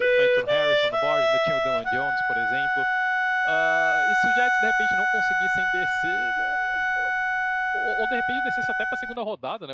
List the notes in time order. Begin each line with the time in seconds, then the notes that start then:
0.00 B4
0.46 D5
0.91 E5
1.83 F#5